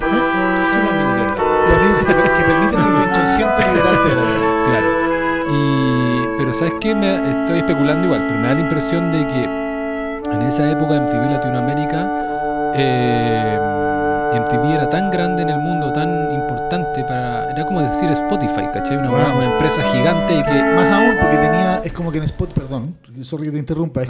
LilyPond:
<<
  \new Staff \with { instrumentName = "flute" } { \time 4/4 \tempo 4 = 88 b'2.~ b'8 cis''8 | d''8 fis''8 e''8 d''8 cis''4 b'4 | cis''2 e''2~ | e''2. fis''4~ |
fis''1~ | fis''1~ | fis''1~ | fis''4 e''2 fis''4 | }
  \new Staff \with { instrumentName = "oboe" } { \time 4/4 g'2 a'4 g'4 | a'4 b'4. a'4 gis'8 | a'1~ | a'1~ |
a'1~ | a'1~ | a'1 | b'2 a'2 | }
  \new Staff \with { instrumentName = "clarinet" } { \time 4/4 e'2 fis'4. e'8 | d'8 cis'8 b8 e'2~ e'8~ | e'2 cis'2~ | cis'2. d'4~ |
d'1~ | d'1~ | d'1~ | d'2 cis'4 a4 | }
  \new Staff \with { instrumentName = "bassoon" } { \time 4/4 e8 fis8 g4 dis4 e4 | fis4 gis4 a4 e4 | a1~ | a2. d'4~ |
d'2 d2~ | d1~ | d2 d'4. cis'8 | b8 a8 g4 a4 d4 | }
>>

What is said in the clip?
¿Eh? Esos son los amigos de verdad, po. Los amigos que, te per- que permiten a tu inconsciente liberarte de la weá. Claro. Y, pero ¿sabes qué? Me, estoy especulando igual, pero me da la impresión de que en esa época MTV Latinoamérica, eh, MTV era tan grande en el mundo, tan importante para... Era como decir Spotify, ¿cachai? Una, Wow. una empresa gigante y que... Más aún porque tenía, es como que en Spotify, perdón, sorry que te interrumpa, es